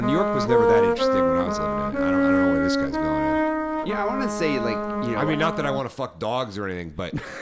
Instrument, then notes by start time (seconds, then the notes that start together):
bassoon
0.01 G#3
0.48 A#3
0.97 C4
1.45 G#3
1.92 C#4
2.92 D#4
3.87 G#3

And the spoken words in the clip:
New York was never that interesting when I was living in it. I don't. I don't know where this guy's going to. Yeah, I want to say like you know. I mean, not that I want to fuck dogs or anything, but